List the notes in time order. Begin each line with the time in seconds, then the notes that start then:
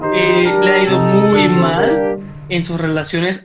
0.00 D#3 D#4 G4 C5
0.22 F3
0.43 G3 D4 A#4
0.85 C3 D#4 A4
1.30 D3 D4 F#4
1.53 C4
1.74 G3 A#3 D4 G4